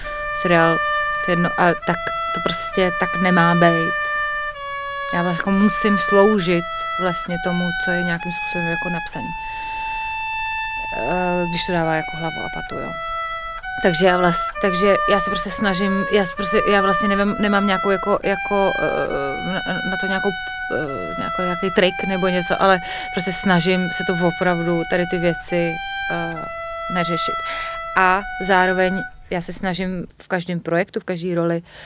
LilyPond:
\new Staff \with { instrumentName = "oboe" } { \time 4/4 \tempo 4 = 66 d''2 e''4 d''4~ | d''4 cis''4 d''4 e''4 | fis''4 gis''4 a''2~ | a''4 fis''4 e''4 fis''8 e''8 |
d''4 cis''4 d''4 e''4 | g''4 fis''2 e''4 | g''4 fis''2. | g''4 e''2 fis''4 | }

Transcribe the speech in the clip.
seriál, to jedno, a tak to prostě tak nemá být já jako musím sloužit vlastně tomu, co je nějakým způsobem jako napsaný. Eh, když to dává jako hlavu a patu, jo. Takže já, vlast, takže já se prostě snažím, já, prostě, já vlastně nevím, nemám nějakou jako, jako uh, na, na to nějakou uh, nějakou, nějaký trik nebo něco, ale prostě snažím se to opravdu tady ty věci uh, neřešit. A zároveň já se snažím v každém projektu, v každé roli,